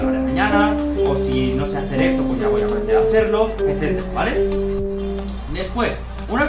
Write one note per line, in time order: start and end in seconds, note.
0.00 0.48 C4
0.49 0.94 D4
0.94 1.90 G3
1.95 2.38 C4
2.38 2.86 G#3
2.86 3.57 A3
3.57 3.81 G3
3.86 4.32 F#3
4.32 5.28 G3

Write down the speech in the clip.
lo haré mañana, o si no sé hacer esto, pues ya voy a aprender a hacerlo, etcétera, ¿vale? Después, una